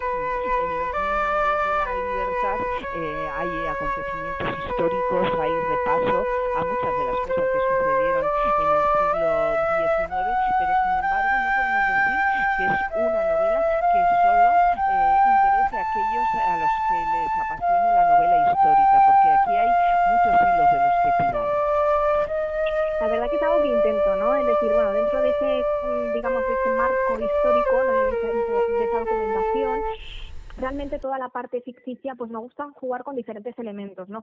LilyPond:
\new Staff \with { instrumentName = "flute" } { \time 4/4 \tempo 4 = 64 b'4 d''4 b'4 cis''4~ | cis''4 b'2~ b'8. c''16~ | c''8. d''4 e''4 fis''4 g''16~ | g''4.~ g''16 e''4 f''4 g''16~ |
g''8. a''2 f''4 g''16~ | g''8. f''2 d''4 dis''16~ | dis''8. d''2.~ d''16 | c''4 d''8 c''8 ais'4 a'4 | }